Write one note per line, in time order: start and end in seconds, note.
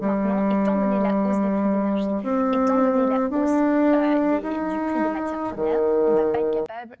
0.00 2.22 G3
2.22 3.30 C4
3.30 4.41 D4
4.42 5.54 D#4
5.55 6.66 D#3